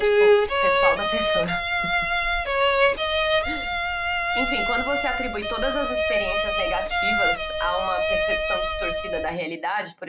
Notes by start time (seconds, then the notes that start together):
0.00 G#4
0.48 C#5
0.96 D#5
1.47 F5
2.45 C#5
2.97 D#5
3.42 F5
5.41 D#5
6.90 F5
7.36 D#5